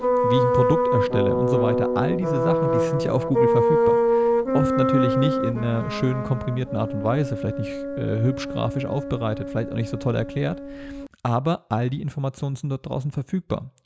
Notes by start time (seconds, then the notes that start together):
0.00 B3
1.09 B2
2.20 E3
3.33 A#3
4.43 C4
5.54 G#3
6.63 C#4